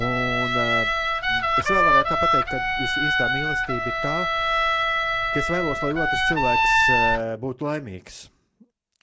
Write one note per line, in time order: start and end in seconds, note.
0.00 1.21 E5
1.21 1.42 F#5
1.42 1.62 E5
1.65 2.04 D5
2.04 2.45 E5
2.46 3.68 F#5
3.68 5.94 E5
5.95 6.35 F#5
6.35 7.17 A5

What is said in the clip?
Un es vēl varētu tā pateikt, ka visīstā mīlestība ir tā, ka es vēlos, lai otrs cilvēks būtu laimīgs.